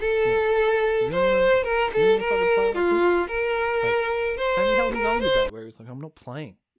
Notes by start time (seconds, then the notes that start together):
0.00 A4
1.12 C5
1.63 A#4
1.93 A4
2.19 A#4
2.74 F4
3.27 A#4
4.37 C5
4.94 A#4
5.20 C5